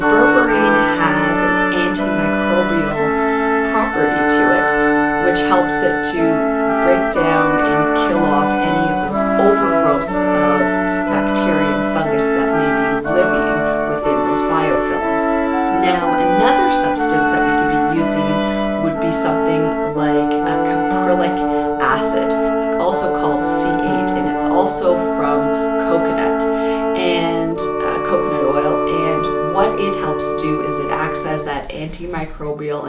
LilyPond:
<<
  \new Staff \with { instrumentName = "flute" } { \time 4/4 \tempo 4 = 61 a'4 d''4 e''2 | fis''2~ fis''16 e''4 d''8.~ | d''16 fis''4 e''4 d''8 e''4~ e''16~ | e''4~ e''16 d''2 e''8 fis''16~ |
fis''16 g''4 fis''4 e''4.~ e''16~ | e''16 fis''2 e''4 fis''8.~ | fis''4~ fis''16 e''2~ e''8. | d''1 | }
  \new Staff \with { instrumentName = "oboe" } { \time 4/4 fis'8 g'8 a'4 b'4 a'4~ | a'2~ a'8. g'8 fis'8.~ | fis'16 b'4 e'4 a'4 b'8.~ | b'16 a'8 g'8 fis'4 a'4.~ a'16~ |
a'16 b'4 fis'4 b'4 a'8.~ | a'1~ | a'1~ | a'1 | }
  \new Staff \with { instrumentName = "clarinet" } { \time 4/4 d'2. cis'4 | d'2~ d'16 cis'4 d'8.~ | d'4~ d'16 cis'4 d'4.~ d'16~ | d'16 cis'4 a4 fis'4 e'8.~ |
e'16 d'2. cis'8.~ | cis'16 d'2 cis'4 d'8.~ | d'4~ d'16 cis'2~ cis'8. | fis'1 | }
  \new Staff \with { instrumentName = "bassoon" } { \time 4/4 d8 e8 fis4 g4 a4 | d2~ d16 a4 b8 a16~ | a16 g8 fis8 g8 e8 fis4 g8.~ | g16 a4 d4 d'4 cis'8.~ |
cis'16 b4 a4 g4 a8.~ | a16 d8 e8 fis8 d8 a4 d8 e16~ | e16 fis8 d8 a2~ a8. | d1 | }
>>